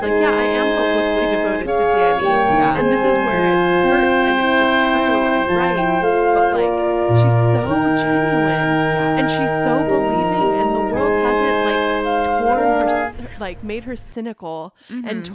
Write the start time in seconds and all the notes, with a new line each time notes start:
0.00 G#3 D#4 C5 G#5
1.63 C#4 G#4 C#5 F5
2.19 G3 A#3 G5
2.49 D#3
2.73 G#3 C4 C5 G#5
3.01 G3
3.29 F3 F4
3.82 C4 G5
4.38 E4
5.47 F3 F4 A5
5.76 E4 G5
6.00 A3 F4 F5
6.52 A#3 A#4 D5
7.08 A#2
7.65 D#3 D#4 G5
9.86 G3 A#5
10.12 F3
10.39 G3
10.92 G#3 C5 G#5
12.03 F5
12.54 A#3 D4 A#4
12.85 G#4